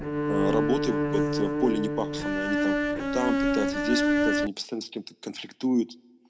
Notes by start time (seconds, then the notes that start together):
0.00 D3
2.21 D4
2.99 C#4
3.73 D4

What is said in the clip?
э, работы, вот э, поле не паханное, они там, там пытаются, здесь пытаются, они постоянно с кем-то конфликтуют.